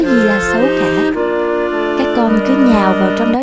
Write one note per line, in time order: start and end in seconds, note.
0.00 1.13 F3
0.00 0.58 F4
0.00 0.59 A4
0.00 1.11 C5
0.58 1.13 D#4
0.58 1.13 G4
1.13 1.69 A#3
1.13 3.35 D4
1.13 2.24 F4
1.13 2.25 D5
1.71 2.25 A3
2.24 3.35 G3
2.24 3.35 A#4
2.24 3.35 D#5